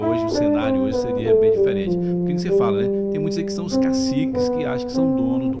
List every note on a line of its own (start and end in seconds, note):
0.01 0.32 E4
0.34 0.61 D4
0.61 0.91 C4
0.91 1.22 B3
1.24 1.55 A3
1.55 1.86 G3
1.86 2.47 F3
2.47 3.71 G3
3.71 4.33 C4
4.33 4.93 B3
4.93 5.55 C4